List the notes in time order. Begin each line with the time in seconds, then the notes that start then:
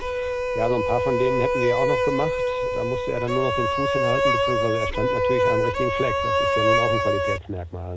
0.00 B4
3.27 C#5
4.94 B4
5.73 C#5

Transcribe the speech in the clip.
ja, so ein paar von denen hätten wir ja auch noch gemacht. Da musste er dann nur noch den Fuß hinhalten, beziehungsweise er stand natürlich am richtigen Fleck. Das ist ja nun auch ein Qualitätsmerkmal.